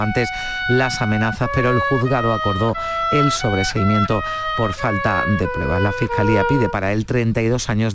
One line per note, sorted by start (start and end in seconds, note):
0.00 1.35 F#5
1.41 2.04 C#5
2.04 2.71 D#5
2.73 3.39 E5
3.39 3.73 F#5
3.75 4.08 E5
4.08 4.76 D#5
4.77 5.42 C#5
5.42 6.08 B4
6.08 6.76 A#4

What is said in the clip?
antes las amenazas, pero el juzgado acordó el sobreseimiento por falta de pruebas. La Fiscalía pide para él 32 años